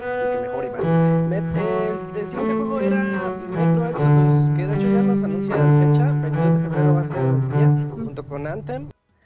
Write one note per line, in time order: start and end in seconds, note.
0.00 0.79 B3
0.82 1.58 E3
1.58 2.36 F#3
2.39 2.78 A3
2.78 3.14 G3
3.14 3.53 F#3
3.54 3.94 E3
3.98 4.73 D3
4.73 5.52 G3
5.56 6.34 D3
6.34 6.73 E3
6.73 7.13 D3
7.13 7.51 C3
7.51 7.91 D3